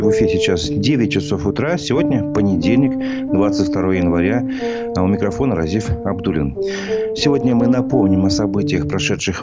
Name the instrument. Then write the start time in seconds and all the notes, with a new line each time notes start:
tuba
0.00 A3
0.61 D3
1.94 D4
2.61 C4
3.28 D4
3.93 C4
4.58 A#3
6.55 G3
6.87 A3
7.21 A#3
7.57 C4
7.89 D4
8.53 D3